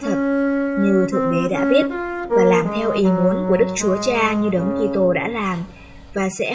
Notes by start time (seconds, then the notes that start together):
0.00 C#4
1.10 C4
1.52 C#4
1.89 F4
2.29 A#3
2.63 G#3
3.02 F#3
3.78 G#3
4.55 C#3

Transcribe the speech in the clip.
thật, như Thượng Đế đã biết, và làm theo ý muốn của Đức Chúa Cha như Đấng Kitô đã làm, và sẽ